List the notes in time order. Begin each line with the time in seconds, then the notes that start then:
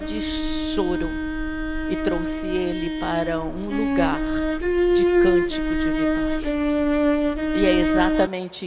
0.00 D#4
3.69 C#4
4.12 D#4
4.61 F4
5.50 D#4
6.44 D4
7.36 D#4